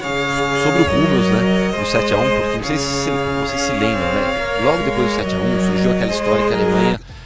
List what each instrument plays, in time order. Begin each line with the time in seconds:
0.00 cello C#3, viola G#4, violin C#5 F5
0.87 cello F#3, viola A#4, violin D#5
1.71 cello G#3, viola G#4, violin C5
2.62 cello C#3, violin C#5 F5
3.51 cello C#4
3.92 cello C4
4.37 cello A#3, viola A#4
4.79 cello G#3
5.23 cello F#3, violin D#5
6.08 cello G#3, viola G#4, violin C5
6.51 cello F#3, violin A#4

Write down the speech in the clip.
sobre o Rummels, né, no 7 a 1 porque não sei se vocês se lembram, né? Logo depois do 7 a 1 surgiu aquela história que a Alemanha,